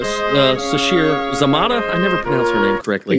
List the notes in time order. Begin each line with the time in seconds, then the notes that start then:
0.00 G#3 G#4 C5 D#5
0.54 C#4 C#5 F5
1.68 G#3 C5 D#5
2.23 A#3 F4 A#4 C#5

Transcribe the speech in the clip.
of. Uh, Sasheer Zamata. I never pronounce her name correctly.